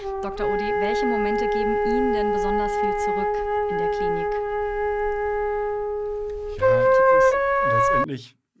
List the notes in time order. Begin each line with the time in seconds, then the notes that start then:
0.00 G4
0.36 G#4
6.60 C5
7.31 C#5